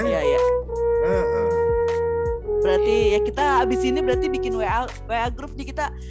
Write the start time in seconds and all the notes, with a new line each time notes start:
0.00 C#5
0.21 B4
0.68 A#4
2.44 G#4
3.36 F#4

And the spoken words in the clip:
iya iya Heeh. Berarti ya kita abis ini berarti bikin WA WA grup nih kita